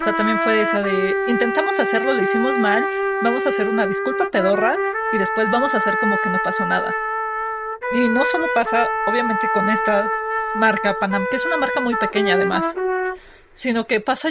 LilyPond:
\new Staff \with { instrumentName = "trumpet" } { \time 4/4 \tempo 4 = 146 e'2 g'2~ | g'1~ | g'2~ g'8 e'8 fis'8 g'8 | a'1~ |
a'2. b'4~ | b'4 a'2.~ | a'2. b'4~ | b'4 a'8 g'4 e'8 fis'4 | }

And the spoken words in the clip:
sea, también fue esa de, intentamos hacerlo, lo hicimos mal, vamos a hacer una disculpa pedorra y después vamos a hacer como que no pasó nada. Y no solo pasa, obviamente, con esta marca Panam, que es una marca muy pequeña además, sino que pasa